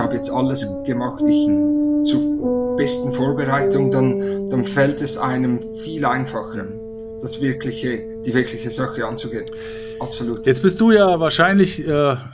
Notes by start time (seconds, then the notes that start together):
0.00 C#4
1.18 D4
2.42 B3
3.57 G3
4.77 A3